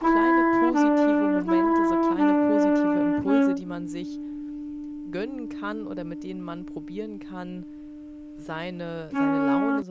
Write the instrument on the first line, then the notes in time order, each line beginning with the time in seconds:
saxophone
0.01 E4
0.71 D4
1.44 E4
2.15 D4
3.22 C#4
3.57 D4
9.09 C#4